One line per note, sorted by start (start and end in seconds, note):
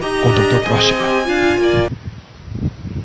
0.00 0.30 D#4
0.00 0.63 G4
0.00 1.27 D#5
0.00 0.62 A#5
0.30 0.61 D4
0.62 1.27 C4
0.62 0.96 G#4
0.62 1.88 G#5
0.98 1.24 G4
1.24 1.57 D4
1.24 1.87 F4
1.24 1.59 F5
1.57 1.88 A#3
1.57 1.88 D5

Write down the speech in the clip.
contra o teu próximo.